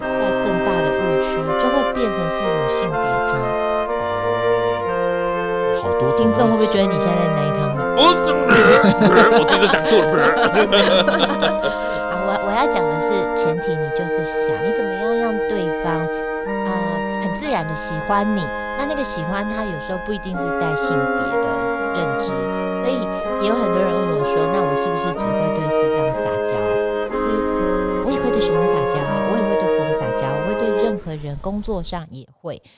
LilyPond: <<
  \new Staff \with { instrumentName = "clarinet" } { \time 4/4 \tempo 4 = 62 c''4. d''8 dis''4 f''8 dis''8 | d''4 c''4 d''4 dis''4 | f''2 g''8 f''8 dis''4 | f''2 g''2~ |
g''4 ais''4 gis''2~ | gis''4 f''2 dis''4~ | dis''4 cis''4 dis''4 c''4 | gis'4 cis''2 c''4 | }
  \new Staff \with { instrumentName = "viola" } { \time 4/4 g'2 c''2 | ais'4. a'8 ais'2 | a'4 ais'2. | c''4 ais'2.~ |
ais'2 c''2~ | c''4 gis'4 ais'2 | gis'2 ais'4 gis'4 | dis'4 gis'4 ais'4. gis'8 | }
  \new Staff \with { instrumentName = "trombone" } { \time 4/4 dis'4. f'8 g'4 f'4~ | f'2. g'4 | c'4 d'4 dis'8 d'8 dis'4~ | dis'4 d'4 dis'2~ |
dis'1~ | dis'4 cis'2. | c'4 f'4 dis'2 | c'4 cis'8 f'8 dis'2 | }
  \new Staff \with { instrumentName = "bassoon" } { \time 4/4 c4 c'4. ais8 a4 | ais4 f4 ais8 a8 g4 | f4 ais4 dis4 g4 | gis4 ais4 dis2 |
dis'4 g4 gis2~ | gis4 cis'8 c'8 ais8 gis8 fis4 | gis4 cis4 g8 dis8 gis4~ | gis8 fis8 f4 g8 dis8 gis4 | }
>>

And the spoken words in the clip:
在更大的误区，就会变成是有性别差。哦，哇好多听众会不会觉得得你现在在奶他们？不是？我自己都想吐了。不是 好，我我要讲的是前提，你就是想你怎么样让对方啊、呃很自然的喜欢你。那那个喜欢，他有时候不一定是带性别的认知，所以也有很多人问我说：“那我是不是只会对师长撒娇？”其实我也会对学生撒娇，我也会对婆婆撒娇，我会对任何人工作上也会。